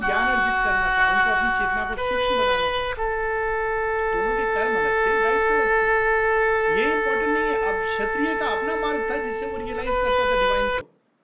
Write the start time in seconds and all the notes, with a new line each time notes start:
0.01 F#4
1.97 B4
2.97 A4
9.85 B4